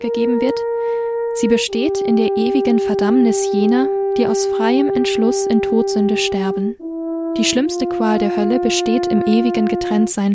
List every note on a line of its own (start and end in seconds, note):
0.00 1.68 A#4
1.68 6.75 G4
6.80 7.61 E4
7.61 10.13 F4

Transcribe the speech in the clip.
gegeben wird, Sie besteht in der ewigen Verdammnis jener, die aus freiem Entschluss in Todsünde sterben. Die schlimmste Qual der Hölle besteht im ewigen Getrenntsein